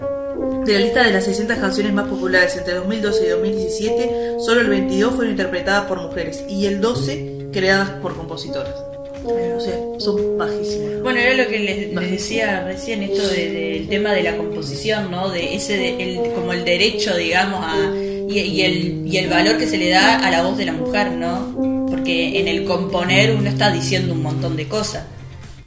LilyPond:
\new Staff \with { instrumentName = "tuba" } { \time 4/4 \tempo 4 = 78 cis'8 c'8 ais4 c'4 cis'4 | a4 ais4 c'4 cis'4~ | cis'4 cis2 cis'4 | ais4 gis2. |
cis'4 g4 gis4 cis4 | cis'8 b8 ais4 gis4 g4 | dis4 dis'4 c'4 b4 | c'4 g4 c2 | }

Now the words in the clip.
de la lista de las 600 canciones más populares entre 2012 y 2017, solo el 22 fueron interpretadas por mujeres y el 12 creadas por compositoras. O sea, son bajísimos. ¿no? Bueno, era lo que les, les decía recién, esto de- del tema de la composición, ¿no? De ese, de- el, como el derecho, digamos, a, y, y el, y el valor que se le da a la voz de la mujer, ¿no? Porque en el componer uno está diciendo un montón de cosas.